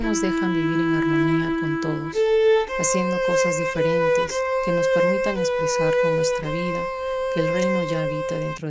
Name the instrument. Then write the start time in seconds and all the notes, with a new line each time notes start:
violin
0.02 E4
2.13 A4
2.68 C5
3.75 B4
4.30 C5
5.35 B4
6.43 C5